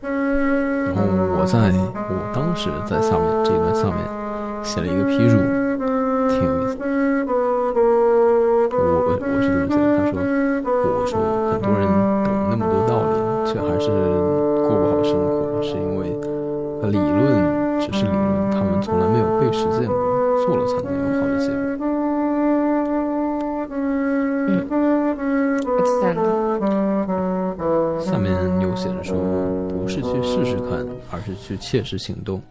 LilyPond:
\new Staff \with { instrumentName = "bassoon" } { \time 4/4 \tempo 4 = 62 cis'4 fis4 gis4 a4 | gis4 cis'4 c'4 cis'8 b8 | ais4 b8 cis'8 d'8 cis'8 b8 a8 | g4 a4 d2~ |
d4. d'4 g4 a8~ | a8 b4 cis'4 d'4.~ | d'8 cis'4 d'8 cis'8 b8 a8 g8 | fis8 e8 fis4 fis,4 b,4 | }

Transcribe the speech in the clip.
然后我在我当时在下面这一段下面写了一个批注，挺有意思。我我我是这么写的，他说：“我说很多人懂那么多道理，却还是过不好生活，是因为理论只是理论，他们从来没有被实践过，做了才能有好的结果。嗯我赞同。下面又写着说，不是去试试看，而是去切实行动。